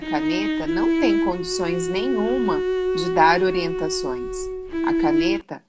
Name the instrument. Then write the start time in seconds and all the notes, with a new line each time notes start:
viola
0.01 D#4
0.67 E4
1.32 F#4
4.72 E4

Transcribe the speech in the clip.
caneta não tem condições nenhuma de dar orientações. A caneta